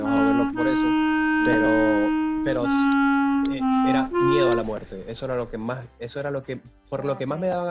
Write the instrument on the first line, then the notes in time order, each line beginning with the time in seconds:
clarinet
0.00 C#4
0.53 D#4
2.59 C#4
3.56 C4
4.10 F4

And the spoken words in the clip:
vas a volver loco por eso, pero pero eh, era miedo a la muerte. Eso era lo que más, eso era lo que, por lo que más me daban